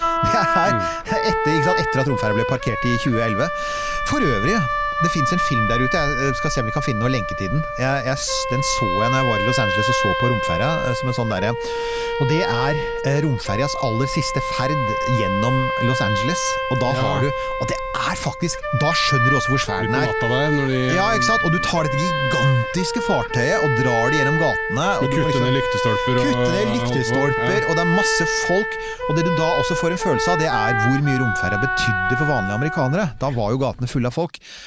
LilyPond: \new Staff \with { instrumentName = "oboe" } { \time 4/4 \tempo 4 = 58 e'4 a'4 b'8 cis''8 d''4~ | d''1 | c''2. ais'4~ | ais'4 c''2.~ |
c''2 d''4 a'4 | d''4 c''4 ais'8 a'4. | b'2 a'2 | b'4 a'8 g'8 fis'2 | }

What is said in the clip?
Det er etter, ikke sant, etter at romferja ble parkert i 2011. For øvrig, det fins en film der ute, jeg skal se om vi kan finne noe lenke til den. Jeg, jeg, den så jeg når jeg var i Los Angeles og så på romferja. som en sånn der, Og det er eh, romferjas aller siste ferd gjennom Los Angeles. Og da Ja. har du Og det er faktisk Da skjønner du også hvor svær den er. der, når de Ja, ikke sant? Og du tar dette gigantiske fartøyet og drar det gjennom gatene. og kutte liksom- ned lyktestolper og Kutte ned lyktestolper, Ja. og det er masse folk. Og det du da også får en følelse av, det er hvor mye romferja betydde for vanlige amerikanere. Da var jo gatene fulle av folk.